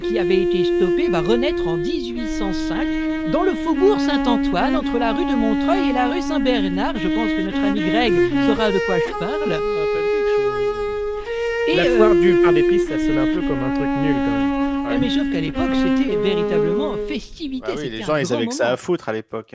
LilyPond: \new Staff \with { instrumentName = "viola" } { \time 4/4 \tempo 4 = 112 f'1 | dis'2. cis'4~ | cis'8 c'8 cis'2.~ | cis'4 dis'4 cis'8 dis'8 f'8 cis'8 |
ais'4 gis'2.~ | gis'4 ais'4 f'2 | dis'4 cis'2.~ | cis'4 c'4 gis2 | }